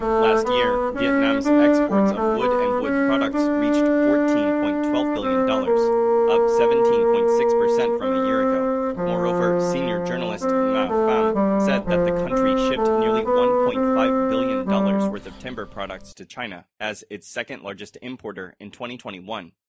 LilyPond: \new Staff \with { instrumentName = "bassoon" } { \time 4/4 \tempo 4 = 127 a4 b4 cis'4 d'4 | g8 a8 b4 cis'4 d'4~ | d'2. c'4 | ais1~ |
ais4 c'2 f4~ | f2 c'4 a4 | g4 f4 c'4 a4 | b4 c'2 g4 | }